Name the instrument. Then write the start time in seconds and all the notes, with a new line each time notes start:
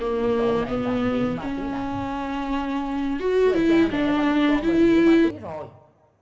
viola
0.00 A#3
0.67 B3
1.42 C#4
3.19 F#4
3.54 E4
3.91 D4
4.62 E4